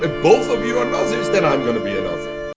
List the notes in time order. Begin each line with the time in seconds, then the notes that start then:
0.00 D3 A3 F4 D5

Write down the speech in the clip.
If both of you are Nazirs, then I'm going to be a Nazir.